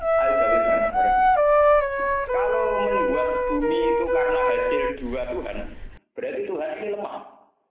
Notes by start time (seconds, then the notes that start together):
0.00 E5
0.91 F#5
1.36 D5
1.81 C#5
2.27 B4
3.60 A#4
4.06 B4